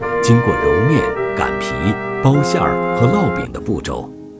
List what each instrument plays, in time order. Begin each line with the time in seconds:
0.00 tuba A#3, trombone F4, horn A#4, trumpet D5
0.59 tuba A3
1.14 tuba G3, trombone G4, trumpet E5
2.31 tuba F3, trombone C4, horn G#4, trumpet F5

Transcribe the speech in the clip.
经过揉面、擀皮。包馅儿和烙饼的步骤，